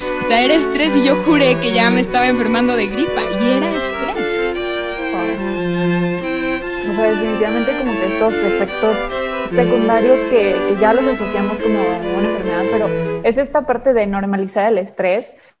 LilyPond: <<
  \new Staff \with { instrumentName = "violin" } { \time 4/4 \tempo 4 = 145 b'4 fis'4 b'4 cis''4~ | cis''4 b'2 d''4~ | d''4 e''4 f''4 g''4~ | g''4 a''2 g''4 |
a''2 g''4 a''8 g''8 | f''4 g''8 f''8 e''4 d''4 | c''4 d''4 e''2 | c''4 d''4 c''4 b'4 | }
  \new Staff \with { instrumentName = "violin" } { \time 4/4 fis'2 b'2 | ais'4 fis'2 b'4~ | b'4 c''8 ais'8 a'4 d''4 | c''1~ |
c''4 d''2 cis''4 | a'4 d''4 c''8 b'8 a'4~ | a'4 g'4. a'8 b'4 | a'4 b'4 a'4. gis'8 | }
  \new Staff \with { instrumentName = "viola" } { \time 4/4 d'4 cis'4 d'4 g'4 | fis'8 e'8 d'2 fis'4 | g'2 f'2 | e'4 f'2 e'4 |
f'2 e'8 d'8 e'4 | f'4 g'2 f'4 | e'4 d'4 c'4 b4 | e'4 f'4 e'2 | }
  \new Staff \with { instrumentName = "cello" } { \time 4/4 b4 a4 g8 fis8 e4 | fis4 b,2 b8 a8 | g4 c'8 cis'8 d'8 c'8 ais4~ | ais8 a8 g8 f4. c'4 |
f'8 e'8 d'8 c'8 ais4 a4 | d'8 c'8 b4 c'4 f8 g8 | a4 b4 c'4 gis4 | a4 gis4 a8 a,8 e4 | }
>>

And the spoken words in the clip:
O sea, era estrés y yo juré que ya me estaba enfermando de gripa y era estrés. Wow. O sea, definitivamente como que estos efectos secundarios que, ya los asociamos como una enfermedad, pero es esta parte de normalizar el estrés